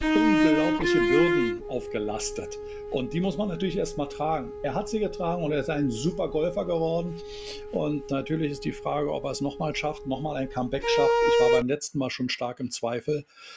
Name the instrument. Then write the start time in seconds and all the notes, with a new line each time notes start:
violin
0.01 D#4
0.82 F4
1.59 G#4
10.82 A#4